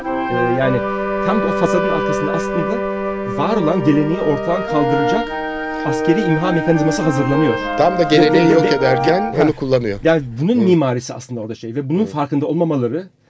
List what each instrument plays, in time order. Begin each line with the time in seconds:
0.00 bassoon C3, clarinet E4, oboe C5, flute G5
0.30 bassoon F3, clarinet F4
0.59 bassoon G3, clarinet G4, oboe B4, flute D5
3.49 oboe A#4
4.10 flute D#5
4.66 bassoon A#3, clarinet D4, flute F5
5.25 bassoon D#4, clarinet D#4, flute G5
5.84 bassoon D#3
6.42 bassoon D#4
6.72 bassoon D4
7.01 bassoon C4, oboe C5
7.31 bassoon A#3
7.59 bassoon G#3, flute F5
8.17 bassoon A#3, clarinet D4, oboe A#4
8.74 bassoon D#3, clarinet A#3, flute G5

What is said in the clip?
Ee, yani tam da o fasadın arkasında aslında var olan geleneği ortadan kaldıracak askeri imha mekanizması hazırlanıyor. Tam da geleneği Ve- ve- yok ve- ederken Ha. onu kullanıyor. Yani bunun mimarisi aslında orada şey ve bunun farkında olmamaları